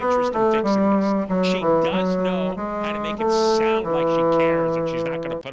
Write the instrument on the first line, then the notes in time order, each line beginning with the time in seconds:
bassoon
0.00 B3
0.33 A3
0.62 G3
1.29 F#3
1.60 E3
1.91 F#3
2.56 G#3
3.17 A3
3.83 E3